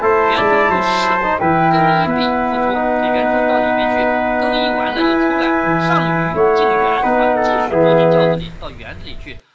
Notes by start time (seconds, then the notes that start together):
0.00 A3 E4 C5 A5
0.37 G#3 D5
0.68 F#3 C5
1.23 D#4
1.38 E3 E4 B4 G5
1.71 A#4
2.05 B3 B4 F#5
2.74 D#4
4.95 E4 G#5
5.63 E3
6.34 A3 C#5 F#5
7.01 B3 D#4 B4
7.36 A4
7.68 E3 B3 G#4 E5